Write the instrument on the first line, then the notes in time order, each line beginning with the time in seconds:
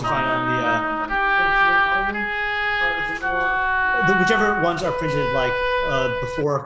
oboe
0.02 D#4
1.08 G4
2.13 G#4
3.20 F#4
4.84 B4